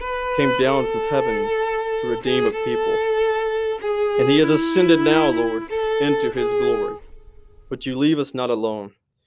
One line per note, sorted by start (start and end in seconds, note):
0.00 0.63 B4
0.64 2.22 A4
2.24 2.53 G#4
2.53 3.79 A4
3.81 4.42 G#4
4.42 5.68 E4
5.69 6.32 A4
6.36 6.99 G#4